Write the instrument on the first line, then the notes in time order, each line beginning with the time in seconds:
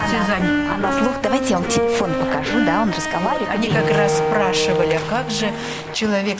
double bass
0.00 D#4
0.40 D4
0.83 C#4
1.22 C4
1.65 A#3
2.05 C4
2.47 D4
2.87 D#4
3.70 D#3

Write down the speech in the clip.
на, осязание. а на слух, давайте я вам телефон покажу, да, он Вот, разговаривает. Они как раз спрашивали, а как же человек